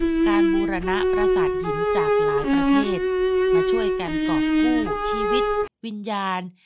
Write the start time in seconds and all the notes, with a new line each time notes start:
0.00 E4
0.83 F#4
1.63 G#4
2.44 C#4
2.83 F#4
4.07 D#4
4.85 G#4